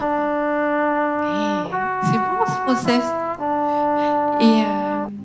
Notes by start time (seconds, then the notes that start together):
0.00 D4
1.71 F#4
2.84 E4
3.38 D4